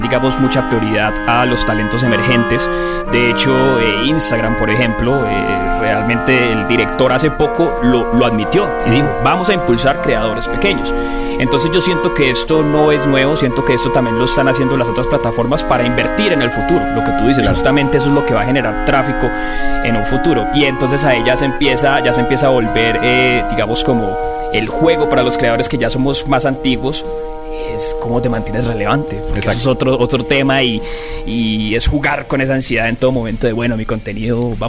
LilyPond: <<
  \new Staff \with { instrumentName = "flute" } { \time 4/4 \tempo 4 = 59 gis'4 c''4 d''4 dis''4 | c''4 f''4 dis''4~ dis''16 cis''8.~ | cis''16 c''2 ais'4 cis''8.~ | cis''16 dis''4 cis''2 dis''8.~ |
dis''16 f''4 fis''2 f''8 fis''16~ | fis''16 gis''4 fis''4 f''4 fis''8.~ | fis''16 f''4 g''2~ g''8.~ | g''1 | }
  \new Staff \with { instrumentName = "oboe" } { \time 4/4 dis'4 gis'2 ais'4 | gis'4 f'2.~ | f'16 fis'4 f'2 ais'8.~ | ais'16 c''4 ais'2 gis'8.~ |
gis'4~ gis'16 ais'4 gis'4.~ gis'16~ | gis'16 cis''8 b'8 ais'4 b'4 ais'8.~ | ais'1~ | ais'1 | }
  \new Staff \with { instrumentName = "clarinet" } { \time 4/4 c'4 dis'4 f'4 dis'4~ | dis'4 c'2~ c'16 ais8.~ | ais4.~ ais16 a8 cis'4 f'8.~ | f'16 fis'4 f'2 dis'8.~ |
dis'16 cis'2 dis'4 cis'8 dis'16~ | dis'16 f'4 dis'2~ dis'8.~ | dis'16 d'4 dis'2~ dis'8.~ | dis'1 | }
  \new Staff \with { instrumentName = "bassoon" } { \time 4/4 gis,4 gis4 g8 f8 g4 | gis4 a2~ a16 ais8.~ | ais16 dis4 f4 ais,4 ais8.~ | ais16 a4 ais2 c'8.~ |
c'16 cis'4 ais4 c'4 cis'8.~ | cis'16 cis4 dis4 gis4 dis8.~ | dis16 ais4 dis2~ dis8.~ | dis1 | }
>>